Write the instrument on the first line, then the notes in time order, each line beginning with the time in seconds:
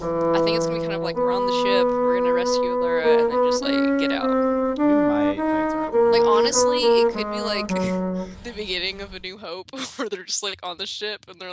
bassoon
0.00 E3
1.13 B3
3.02 A#3
3.29 B3
3.60 C#4
4.19 C4
4.76 D4
5.36 D#4
5.92 A#3
6.52 B3
6.80 A#3
7.14 G#3
7.68 F#3